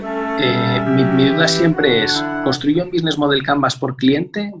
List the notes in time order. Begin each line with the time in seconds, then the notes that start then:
0.00 A3 C#4 A4 E5
0.43 G3
0.85 F#3 G4
1.29 E3
1.73 D3 D4 F#4 F#5
2.14 E4